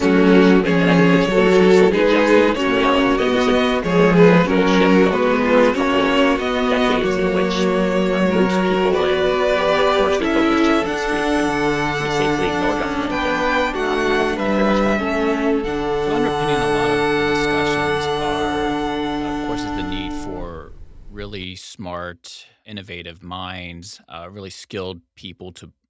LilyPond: <<
  \new Staff \with { instrumentName = "violin" } { \time 4/4 \tempo 4 = 94 fis'4 cis''2 b'4 | cis''4 dis''4 cis''8 b'8 ais'4 | b'4 cis''4 dis''4 cis''4~ | cis''2 d''2 |
e''4 fis''2.~ | fis''8 g''4 fis''4 e''4.~ | e''8 fis''2.~ fis''8~ | fis''1 | }
  \new Staff \with { instrumentName = "violin" } { \time 4/4 cis'4 gis'4 a'4 gis'4 | fis'2 gis'4 fis'4~ | fis'8 f'8 fis'2.~ | fis'4 ais'4 b'2 |
a'1~ | a'8 b'4 fis'4 b'4 a'8~ | a'1~ | a'1 | }
  \new Staff \with { instrumentName = "viola" } { \time 4/4 a4 cis'4 fis'4 dis'4 | cis'4 b4 gis4 cis'4 | b4 cis'4 b4 ais4~ | ais4 fis'2 g'4 |
e'4 d'2.~ | d'2.~ d'8 cis'8~ | cis'8 d'2.~ d'8~ | d'1 | }
  \new Staff \with { instrumentName = "cello" } { \time 4/4 fis4 f4 fis4 gis4 | ais4 b4 f4 fis4 | gis4 ais4 b4 fis4~ | fis2 b2 |
cis'4 d'4 d4. d'8 | cis'8 b4 a4 g4 a8~ | a8 d2.~ d8~ | d1 | }
>>